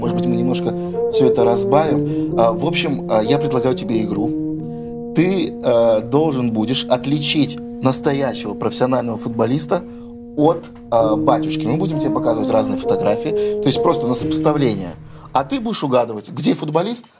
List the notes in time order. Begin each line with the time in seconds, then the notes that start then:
0.02 F3
0.93 A#3
1.12 A3
1.37 G3
1.85 D3
2.06 D#3
2.31 F3
3.24 A#3
3.68 F#3
3.90 F3
4.12 D#3
4.57 A#3
11.00 D#3
11.92 D#4
12.36 C4
12.83 A#3
13.25 G#3
13.73 A#3
14.20 D#3